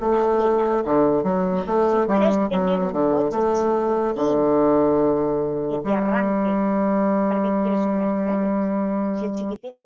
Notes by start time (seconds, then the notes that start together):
0.00 A3
0.84 D3
1.23 F#3
1.66 A3
2.07 G3
2.52 F#3
2.92 D3
3.31 A3
4.16 D3
5.83 G3